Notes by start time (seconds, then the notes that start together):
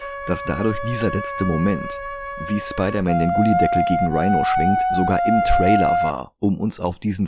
0.00 C#5
3.06 F5
4.08 F#5
5.09 F5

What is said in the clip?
dass dadurch dieser letzte Moment, wie Spider-Man den Gullideckel gegen Rhino schwingt, sogar im Trailer war, um uns auf diesen